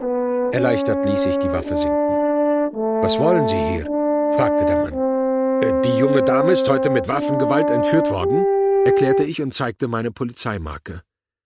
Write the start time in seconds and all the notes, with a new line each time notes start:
0.00 B3
0.53 C#4
1.64 D4
2.72 A3
3.83 D4
4.90 C4
7.11 D4
8.19 G4